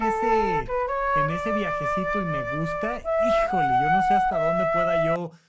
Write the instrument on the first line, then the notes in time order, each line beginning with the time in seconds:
flute
0.00 A4
0.67 B4
0.87 C#5
1.27 D5
3.04 E5
3.47 F#5
4.31 E5